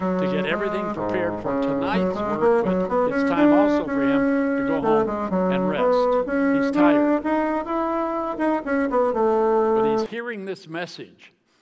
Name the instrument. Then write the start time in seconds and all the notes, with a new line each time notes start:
bassoon
0.00 F#3
0.50 G#3
0.95 G#2
1.44 C#3
1.92 F#3
2.14 G#3
2.40 A#3
2.64 F#3
2.88 B3
3.09 C#4
3.35 D4
3.86 C#4
4.81 A3
5.06 G#3
5.30 F#3
5.75 B3
6.26 C#4
6.73 D4
7.23 D#4
7.65 E4
8.38 D#4
8.65 C#4
8.90 B3
9.13 A3